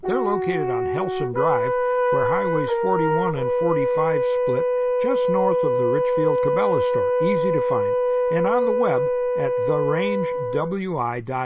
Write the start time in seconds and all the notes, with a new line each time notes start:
0.03 F#4
1.34 B4
2.68 A#4
3.36 B4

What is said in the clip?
They're located on Helson Drive, where highways 41 and 45 split, just north of the Richfield Cabela store. Easy to find. And on the web at therangewi.com.